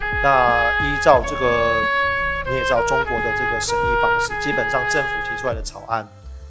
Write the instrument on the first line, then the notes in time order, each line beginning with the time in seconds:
oboe
0.00 G#4
1.22 C#5
2.45 C5
2.75 A#4
3.05 G#4
3.67 A#4
4.29 G#4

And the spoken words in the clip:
那依照这个，你也知道中国的这个审议方式，基本上政府提出来的草案，